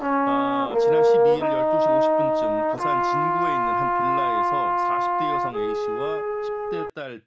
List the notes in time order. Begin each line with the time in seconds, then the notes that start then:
0.00 C#4
0.71 A#3
1.39 D#4
2.78 F4
5.52 G#4